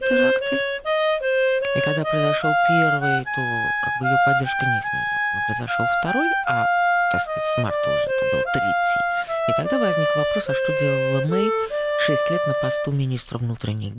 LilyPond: \new Staff \with { instrumentName = "clarinet" } { \time 4/4 \tempo 4 = 149 c''4 cis''4 dis''4 c''4 | cis''4 dis''4 f''4. fis''8 | gis''2 f''4 g''4 | gis''2 f''4 g''4 |
f''2 dis''4 d''4 | c''4 f''2 e''4 | d''2 c''2 | a'4 d''2. | }